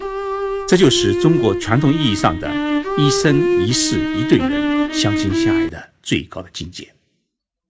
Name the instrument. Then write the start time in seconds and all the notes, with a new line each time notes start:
viola
0.00 G4
0.82 F4
1.62 D#4
2.45 D4
2.84 G4
3.27 F4
3.69 D#4
4.39 C4
4.48 D4
4.88 D#4
5.31 E4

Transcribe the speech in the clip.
这就是中国传统意义上的一生一世一对人相亲相爱的最高的境界。